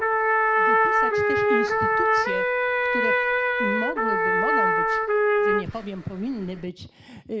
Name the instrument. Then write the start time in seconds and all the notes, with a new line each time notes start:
trumpet
0.00 A4
1.12 G#4
1.69 A4
2.25 B4
3.96 A4
5.08 G#4